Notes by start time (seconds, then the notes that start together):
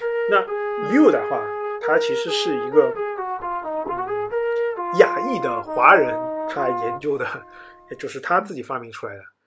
0.00 A#4
0.47 G#4
1.82 A#4
2.27 G#4
2.71 A#4
2.95 G#4
3.17 F#4
3.41 F4
3.63 D#4
3.87 F4
3.97 F#4
4.07 G#4
4.31 A#4
4.76 F4
5.66 D#4
6.56 F4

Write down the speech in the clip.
那 View 的话，它其实是一个，嗯，亚裔的华人他研究的，也就是他自己发明出来的